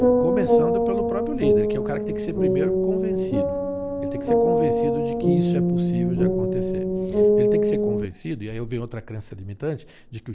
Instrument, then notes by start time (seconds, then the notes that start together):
tuba
0.00 B3
0.47 A#3
1.40 G#3
2.36 F#3
3.31 C#4
4.27 A#3
5.22 F3
6.18 F#3
7.12 G#3